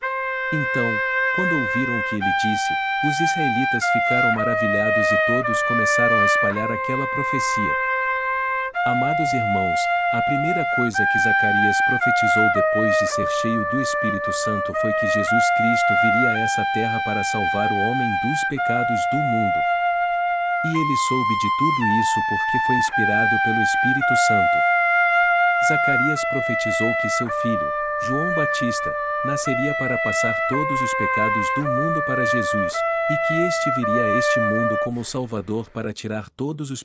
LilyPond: \new Staff \with { instrumentName = "trumpet" } { \time 4/4 \tempo 4 = 55 c''2 g''4. f''8 | dis''4 d''4 c''2 | f''2 g''4 f''8 dis''8 | d''4. dis''8 f''4 g''4~ |
g''4 f''2 c'''4 | a''4 g''4 f''2 | e''4 d''2 e''4 | c''4 d''4 e''4 d''4 | }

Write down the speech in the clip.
Então, quando ouviram o que ele disse, os israelitas ficaram maravilhados e todos começaram a espalhar aquela profecia. Amados irmãos, a primeira coisa que Zacarias profetizou depois de ser cheio do Espírito Santo foi que Jesus Cristo viria a essa terra para salvar o homem dos pecados do mundo. E ele soube de tudo isso porque foi inspirado pelo Espírito Santo. Zacarias profetizou que seu filho, João Batista, nasceria para passar todos os pecados do mundo para Jesus, e que este viria a este mundo como Salvador para tirar todos os